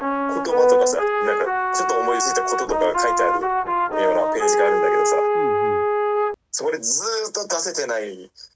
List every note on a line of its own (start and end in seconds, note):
0.00 0.48 C#4
0.48 0.97 B3
0.98 1.46 G#4
1.46 2.68 F#4
2.71 2.94 D#4
2.94 3.41 F4
3.41 3.66 F#4
3.66 3.90 F4
3.91 4.39 D#4
4.39 6.34 G#4